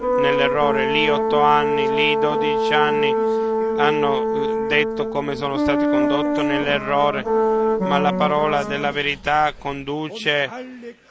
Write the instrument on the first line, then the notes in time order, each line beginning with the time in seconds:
bassoon
0.00 B3
0.59 A3
5.52 D4
6.68 G#3
7.23 A3
7.79 F#3
8.34 G#3